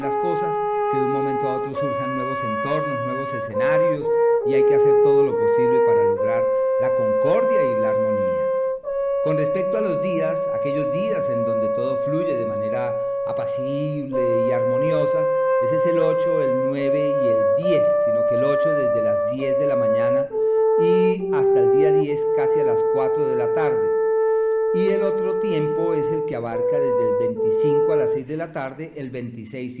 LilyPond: \new Staff \with { instrumentName = "horn" } { \time 4/4 \tempo 4 = 68 gis'2 cis''2 | c''8 ais'8 gis'4 ais'4 c''4~ | c''2 cis''2~ | cis''1 |
c''2. cis''4 | d''2 cis''4 a'4 | g'4 a'2.~ | a'2 b'4 a'4 | }